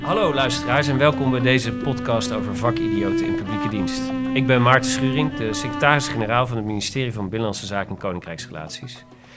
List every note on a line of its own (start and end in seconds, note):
0.00 1.05 D4
1.05 1.59 C4
1.63 2.64 B3
2.64 3.43 E4
3.46 3.72 D4
3.72 4.51 C4
4.52 4.78 B3
4.78 5.31 C4
5.31 6.37 D4